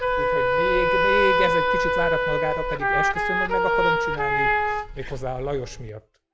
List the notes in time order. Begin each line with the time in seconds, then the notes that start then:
0.00 B4
2.79 G4
3.14 G#4
3.49 A#4
4.17 G#4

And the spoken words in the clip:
úgyhogy még, még ez egy kicsit várat magára, pedig esküszöm, hogy meg akarom csinálni, méghozzá a Lajos miatt.